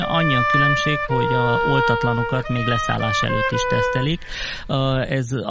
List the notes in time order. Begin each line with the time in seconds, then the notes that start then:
0.00 D5
1.09 A#4
2.43 D#5
2.98 D5
3.27 C5
3.51 B4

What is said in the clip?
Annyi a különbség, hogy a oltatlanokat még leszállás előtt is tesztelik. Ez